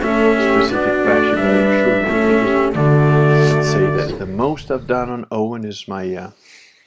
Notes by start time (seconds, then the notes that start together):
0.00 A3 C#4 A4 E5
0.37 G4
0.68 B3 D4 F#4 D5
1.03 A3
1.35 G3 B4 E5
2.07 A3 C#4 A4
2.41 G4
2.72 D3 A3 F#4 D5